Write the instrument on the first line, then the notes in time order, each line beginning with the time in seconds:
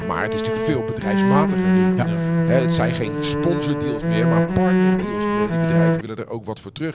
cello
0.00 A3
1.00 G3
1.48 F#3
2.01 E3
3.01 D3
4.00 E3
4.49 F#3
5.01 G#3
5.49 E3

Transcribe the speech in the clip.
Maar het is natuurlijk veel bedrijfsmatiger nu. Ja. Ja. Hè, het zijn geen sponsordeals meer, maar partnerdeals. Die bedrijven willen er ook wat voor terug.